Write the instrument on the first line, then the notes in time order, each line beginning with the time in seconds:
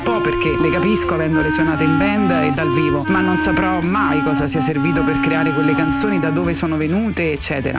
clarinet
0.02 F4
1.30 D#4
1.71 C#4
2.13 C4
2.58 F4
3.01 D#4
3.89 C#4
4.50 C4
4.72 C#4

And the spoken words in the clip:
po' perché le capisco avendole suonate in band e dal vivo, ma non saprò mai cosa sia servito per creare quelle canzoni, da dove sono venute, eccetera.